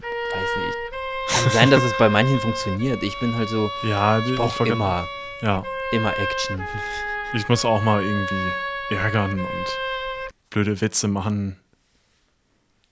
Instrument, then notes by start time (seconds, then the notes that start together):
oboe
0.02 A#4
0.91 C5
2.78 C#5
5.63 C5
6.58 G#4
7.51 C#5
9.36 C5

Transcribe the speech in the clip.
weiß nicht. Kann sein, dass es bei manchen funktioniert. Ich bin halt so, Ja, ich brauche immer, Ja, immer Action. ich muss auch mal irgendwie ärgern und blöde Witze machen.